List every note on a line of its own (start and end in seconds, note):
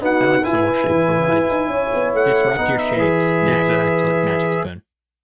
0.00 0.42 B3
0.00 0.43 D#4
0.00 0.44 F#4
0.00 0.44 F#5
0.43 2.55 E4
0.43 0.88 E4
0.43 1.70 B4
0.43 2.13 G#5
0.89 1.27 E3
1.27 1.49 E4
1.49 1.67 D#4
1.67 1.88 C#4
1.67 2.54 C#5
1.93 2.13 B3
2.13 2.56 A3
2.13 2.78 F#5
2.56 2.93 B3
2.56 2.98 D#4
2.56 4.68 B4
2.78 4.68 E5
2.93 4.62 E3
2.93 4.67 G#4